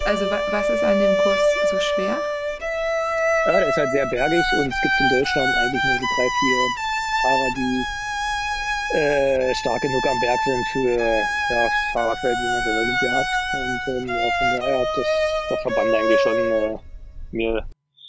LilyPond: \new Staff \with { instrumentName = "violin" } { \time 4/4 \tempo 4 = 115 d''1~ | d''4 e''2. | fis''4 g''4 fis''4 g''8 b''8~ | b''4 a''4. gis''4.~ |
gis''2 a''2~ | a''4 gis''2 fis''4~ | fis''2. f''4 | dis''2 cis''2 | }